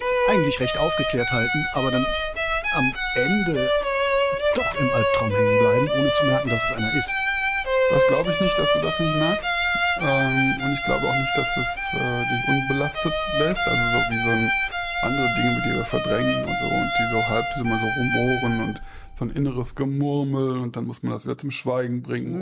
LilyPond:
\new Staff \with { instrumentName = "violin" } { \time 4/4 \tempo 4 = 102 b'4 dis''4 fis''4 dis''4 | e''8 gis''8 fis''4 d''8 cis''4 d''16 e''16 | cis''4 b'4 d''4 e''8 fis''8 | g''4 c''4 d''4 dis''4 |
f''4 g''4 f''2 | g''2 dis''4 f''4 | g''4 f''2 dis''4 | f''2 g''2 | }